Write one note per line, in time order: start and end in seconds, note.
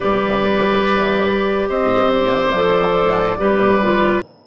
0.00 1.69 G3
0.00 2.53 G4
0.00 1.68 B4
0.00 1.68 D5
1.68 2.53 C4
1.68 3.37 C5
1.68 2.12 D#5
2.13 4.22 D5
2.53 3.38 F3
2.53 3.37 A4
3.37 4.22 G3
3.37 3.80 G4
3.37 4.22 B4
3.81 4.22 F4